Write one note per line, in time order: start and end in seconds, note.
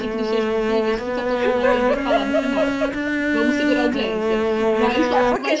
0.00 0.98 A3
0.98 1.94 B3
1.94 2.92 C#4
2.94 3.92 D4
3.93 4.91 A3
4.91 5.36 B3